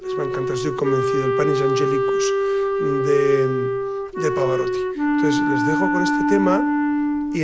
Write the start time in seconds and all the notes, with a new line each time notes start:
0.00 F#4
0.82 G4
4.13 F#4
4.95 D4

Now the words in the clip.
Les va a encantar, estoy convencido. El Panis Angelicus de de Pavarotti. Entonces les dejo con este tema y